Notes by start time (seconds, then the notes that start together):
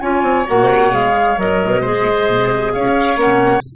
0.00 C#4 F4 C#5 G#5
0.22 C4
0.46 A#3 F#4 F#5
0.89 G#3 G#4 F5
1.37 F#3 A#4 D#5
1.80 G#3 G#4 C5
2.72 C#4 C#5 F5
3.16 A#3 C#4 F#5